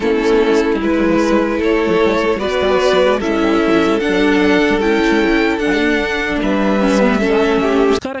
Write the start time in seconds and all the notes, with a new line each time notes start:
0.00 A3 C#4 E4 A4
0.81 G#3 E4 B4
1.57 A3 A4 C#5
2.38 B3 F#4 B4 D5
3.19 C#4 E4 A4 E5
3.99 D4 F#5
4.80 C#4 E4 G5
5.57 D4 F#5
6.41 G3 B4 E5
6.80 C#4
6.99 B3
7.19 A3 C#4 A4
7.61 G4